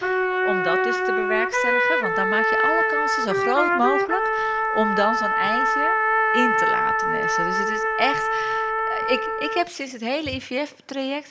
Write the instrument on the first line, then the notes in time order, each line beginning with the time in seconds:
trumpet
0.01 F#4
1.52 B4
2.02 A4
3.30 G4
3.56 F4
3.83 G4
4.09 A4